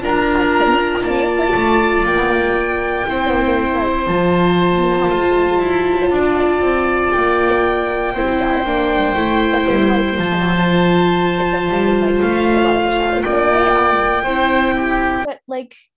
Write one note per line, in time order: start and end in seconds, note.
0.00 1.02 D4
0.00 3.05 F4
0.00 1.03 A#4
0.00 1.03 A#5
1.02 1.53 A#3
1.02 3.07 D5
1.02 2.05 A5
1.54 2.04 A3
2.04 3.06 A#3
2.04 4.08 G5
3.06 4.07 C4
3.06 4.08 E4
3.06 6.10 C5
4.07 5.09 F3
4.07 8.15 F4
4.07 7.11 A5
5.10 5.58 F4
5.58 6.09 E4
6.10 6.60 D4
6.10 8.13 D5
6.60 7.11 C4
7.11 8.15 A#3
7.11 10.16 G5
8.13 8.65 C4
8.13 8.65 E4
8.13 13.22 C5
8.65 9.15 A#3
8.65 9.15 D4
9.15 9.66 A3
9.15 10.17 E4
9.68 10.18 G3
10.17 11.69 F3
10.17 14.24 F4
10.17 12.21 A5
11.69 12.20 G3
12.21 13.23 A3
12.21 13.22 F5
13.22 14.23 A#3
13.22 14.23 D5
13.22 15.25 G5
14.23 15.25 C4
14.23 15.25 E4
14.23 14.74 C5
14.76 15.25 G4